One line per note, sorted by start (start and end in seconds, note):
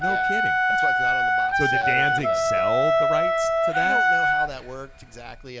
0.00 1.50 F#5
1.50 1.82 G5
1.82 2.20 F#5
2.22 3.72 E5
3.72 4.47 F#5